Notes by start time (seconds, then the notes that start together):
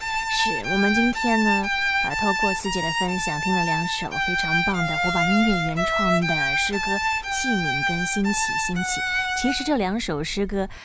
0.00 A5
0.63 G5
1.14 A5
1.63 G5
2.10 A5
2.64 A#5
3.08 A5
4.11 G5
4.73 F5
5.76 E5
6.21 G5
6.72 A5
7.23 G5
8.24 A5
8.75 F#5